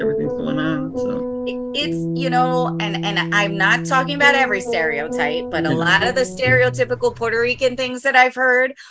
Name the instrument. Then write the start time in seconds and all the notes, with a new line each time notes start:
tuba
0.00 A3
0.24 B3
0.44 C4
0.94 B3
1.80 E3
4.20 B3
4.65 A#3
5.08 B3
5.53 E3
5.99 F#3
6.45 B2